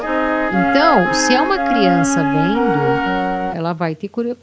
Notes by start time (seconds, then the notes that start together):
0.00 C4 D#4 G#4 D#5
0.51 C#4 F5
1.03 C4 D#4 G#5
1.51 C#4 F5
2.06 G#5
2.52 A#3 A#4 F#5
3.04 F#3